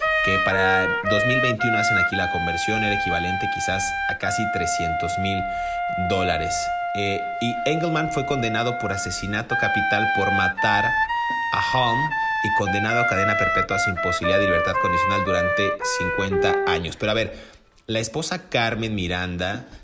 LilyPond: \new Staff \with { instrumentName = "trumpet" } { \time 4/4 \tempo 4 = 114 dis''4 ais'4 dis''4 f''4 | g''1 | f''1~ | f''1~ |
f''2 g''2 | a''4 ais''2 a''4 | g''8 f''8 e''4 f''8 e''8 d''4 | c''4 d''4 b'4 g'4 | }